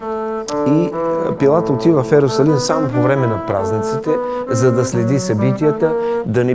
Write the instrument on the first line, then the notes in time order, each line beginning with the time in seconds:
bassoon
0.00 A3
0.47 D3
0.91 E3
1.36 A2
2.26 A3
2.46 B3
2.67 C4
2.91 D4
3.14 E4
3.56 A3
4.05 B3
4.45 C4
4.91 F#3
5.36 G3
5.60 A3
5.79 A#3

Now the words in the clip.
И Пилат отива в Ерусалим само по време на празниците, за да следи събитията, да не